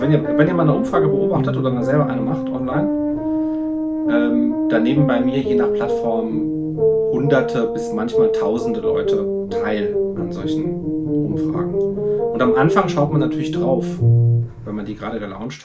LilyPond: \new Staff \with { instrumentName = "tuba" } { \time 4/4 \tempo 4 = 133 dis'8 d'8 c'4 g4 c4 | c'2 d'4 dis'4~ | dis'4 d'4 dis'4 c'4 | gis4 ais4 dis4 a4 |
ais2 a4 ais8 a8 | g4 ais8 gis8 g8 f8 dis8 f8 | dis8 d8 dis8 f8 g8 gis8 ais8 a8 | g8 f8 dis4 f4 ais,4 | }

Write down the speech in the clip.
wenn ihr, wenn ihr mal eine Umfrage beobachtet oder mal selber eine macht online, ähm, da nehmen bei mir je nach Plattform hunderte bis manchmal tausende Leute teil an solchen Umfragen. Und am Anfang schaut man natürlich drauf, wenn man die gerade gelauncht